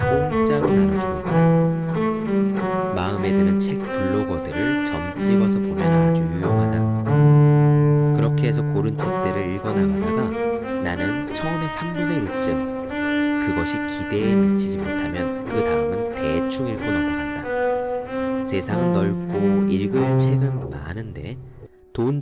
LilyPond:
\new Staff \with { instrumentName = "double bass" } { \time 4/4 \tempo 4 = 93 b8 a8 g8 fis8 e4 a8 g8 | fis4 g4 c'4 d'4 | g4 e4 a,4 d4~ | d2 fis4 g8 a8 |
ais8 c'8 d'8 dis'4 d'8 c'4 | d'2 g4 d'8 c'8 | ais4 c'4 d'4 b4 | c'4 f4 g4 c4 | }